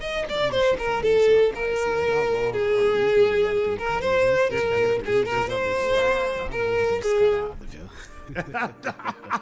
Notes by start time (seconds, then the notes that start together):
0.00 D#5
0.29 D5
0.51 C5
0.78 A#4
1.02 A4
1.54 A#4
2.52 G#4
3.78 A#4
4.01 C5
4.50 A#4
5.05 G#4
5.25 A#4
5.48 C5
6.51 A#4
7.02 G#4